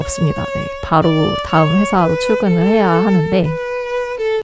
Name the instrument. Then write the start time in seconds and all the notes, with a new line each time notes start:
violin
0.00 C#5
1.02 D5
1.47 C#5
1.98 B4
2.44 A4
3.44 B4
4.17 A4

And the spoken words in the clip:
없습니다. 네, 바로 다음 회사로 출근을 해야 하는데,